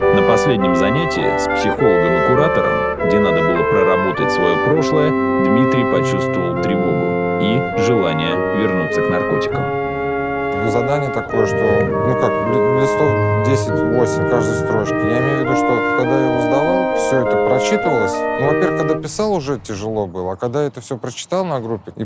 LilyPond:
<<
  \new Staff \with { instrumentName = "trumpet" } { \time 4/4 \tempo 4 = 101 d''4 e''4. f''16 g''16 e''4 | d''4 e''4 c''4 d''4 | e''2. f''4~ | f''2 dis''2 |
f''2. dis''4 | cis''4 c''2 ais'4~ | ais'4 dis''4 f''4 g''4~ | g''4 f''4. dis''4. | }
  \new Staff \with { instrumentName = "horn" } { \time 4/4 g'2. c''4~ | c''4 b'4 a'4 g'4~ | g'2. a'4~ | a'4 ais'2 gis'4~ |
gis'2. ais'4~ | ais'4 gis'2 g'4~ | g'4 ais'2. | c''2 ais'2 | }
  \new Staff \with { instrumentName = "trombone" } { \time 4/4 b4 c'4 d'4 a'4~ | a'4 e'2 d'4 | c'1~ | c'4 cis'2 c'4 |
cis'2. ais4 | dis'1~ | dis'4 g'4 f'4 dis'4~ | dis'2 d'4 g'4 | }
  \new Staff \with { instrumentName = "tuba" } { \time 4/4 g4 c'4 b4 a8 g8 | fis4 gis4 a4 b4 | c'2 c4 f4~ | f4 ais4 fis4 gis4 |
cis2 cis'4 g4~ | g4 gis4 gis,4 dis4~ | dis4 dis'4 d'4 dis'8 d'8 | c'8 ais8 gis4 ais4 dis4 | }
>>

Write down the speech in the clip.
На последнем занятии с психологом и куратором, где надо было проработать свое прошлое, Дмитрий почувствовал тревогу и желание вернуться к наркотикам задание такое, что, ну как, листов 10-8 каждой строчки. Я имею в виду, что когда я его сдавал, все это прочитывалось. Ну, во-первых, когда писал, уже тяжело было, а когда это все прочитал на группе, и